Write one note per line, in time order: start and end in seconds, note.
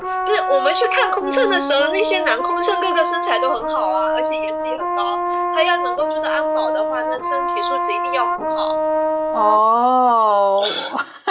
0.00 1.20 F#4
1.20 1.77 C#4
1.77 2.37 D#4
2.37 3.57 F4
3.61 4.78 D#4
4.78 5.98 F4
5.98 7.18 D#4
7.18 8.38 F4
8.40 9.59 D#4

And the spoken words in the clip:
不是我们去看空乘的时候，那些男空乘个个身材都很好啊，而且颜值也很高。他要能够做到安保的话，那身体素质一定要很好。哦，